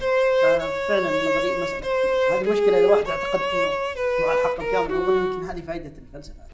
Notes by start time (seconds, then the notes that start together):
0.00 C5
0.59 C#5
1.82 C5
2.45 G#4
3.05 C#5
3.95 B4
4.59 A#4
4.88 F#4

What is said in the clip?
ففعلا النظريه مسألة هذه المشكلة إذا الواحد اعتقد إنه مع الحق الكامل وأظن يمكن هذه فائده الفلسفة.